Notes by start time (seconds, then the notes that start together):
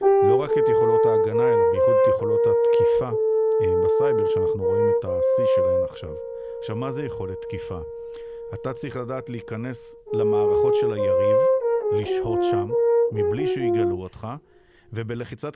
0.01 G4
0.47 A4
1.31 A#4
1.74 C5
2.19 A#4
3.08 A4
4.60 A#4
5.04 C5
5.91 A#4
10.06 G#4
10.95 C5
11.61 A#4
11.81 G#4
12.05 F#4
12.24 F4
12.69 A#4
13.14 G#4
13.38 F#4
13.58 F4